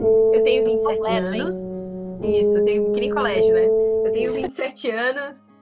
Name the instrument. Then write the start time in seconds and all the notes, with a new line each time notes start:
tuba
0.00 A3
1.07 F#3
2.22 G#3
3.32 A3